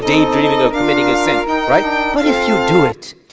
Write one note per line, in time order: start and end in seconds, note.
0.00 0.71 C4
0.00 0.74 D#4
0.00 0.69 A4
0.00 0.73 D#5
0.69 1.44 D4
0.69 1.45 F4
0.69 2.16 A#4
0.69 1.46 F5
1.45 1.80 D#4
1.45 2.20 D#4
1.45 2.16 G5
1.80 2.16 D4
2.16 2.92 C4
2.16 2.92 F4
2.16 2.92 A4
2.16 2.90 F5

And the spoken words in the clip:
daydreaming of committing a sin, right? But if you do it,